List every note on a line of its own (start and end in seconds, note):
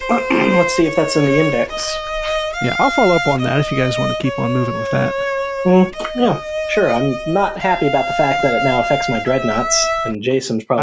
0.00 0.83 C5
0.83 1.68 C#5
1.69 2.53 D#5
2.53 3.38 F5
3.38 4.23 D#5
4.23 5.92 C#5
5.92 7.59 D#5
7.59 9.26 F5
9.26 10.10 E5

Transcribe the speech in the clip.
let's see if that's in the index. yeah, I'll follow up on that if you guys want to keep on moving with that. Hmm, yeah, sure. I'm not happy about the fact that it now affects my dreadnoughts, and Jason's probably